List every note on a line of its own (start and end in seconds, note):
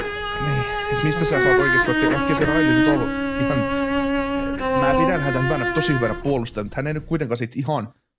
0.00 1.33 G#4
1.33 1.60 F#4
1.60 1.85 F4
1.85 2.12 D#4
2.13 2.40 C#4
2.44 2.95 D#4
2.95 4.59 C#4
4.59 5.12 C4
5.12 6.22 F4